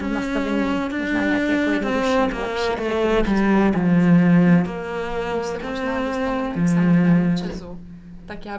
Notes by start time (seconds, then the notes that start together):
0.00 C#4
0.90 D4
1.82 C4
2.31 A#3
2.78 A3
3.26 G3
3.75 F3
4.65 A#3
5.62 C4
6.55 F3